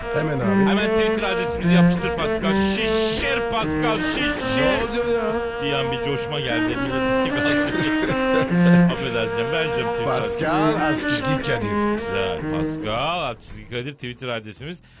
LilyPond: \new Staff \with { instrumentName = "cello" } { \time 4/4 \tempo 4 = 150 ais4 g4 a4 ais4 | f4 ais8 a8 g4 a4 | ais4 dis4 dis'8 d'8 c'4 | ais1~ |
ais16 dis'8 cis'8 c'4 d'4 dis'8.~ | dis'16 c'4 f4 ais4.~ ais16~ | ais2 dis4 dis'8 d'8 | c'8 ais8 gis4 ais4 dis4 | }